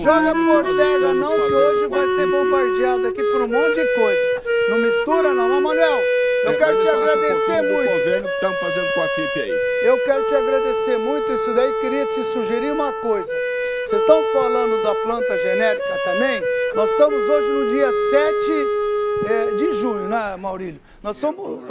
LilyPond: \new Staff \with { instrumentName = "clarinet" } { \time 4/4 \tempo 4 = 95 dis'8 e'8 fis'4 gis'4 fis'4~ | fis'4 gis'8 ais'8 b'4 ais'4 | fis'4 b'4. a'4. | b'4 cis''2 b'4 |
a'1~ | a'4 b'4 a'2 | b'4 cis''4 b'8 a'8 gis'4~ | gis'1 | }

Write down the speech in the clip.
joga por Ortega, não, que hoje vai ser bombardeado aqui por um monte de coisa. Não mistura, não. Mas, Manuel, eu é, quero te agradecer um muito. do convênio que estamos fazendo com a FIP aí. Eu quero te agradecer muito isso daí. Queria te sugerir uma coisa. Vocês estão falando da planta genérica também? Nós estamos hoje no dia 7 é, de junho, né, Maurílio? Nós somos,